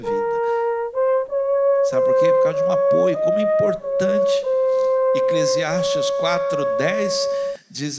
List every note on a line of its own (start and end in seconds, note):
0.02 0.93 A#4
0.93 1.25 C5
1.29 1.91 C#5
1.91 2.51 C5
2.51 3.13 C#5
3.13 3.77 D#5
3.81 4.42 C#5
4.42 5.67 C5
5.67 7.56 C#5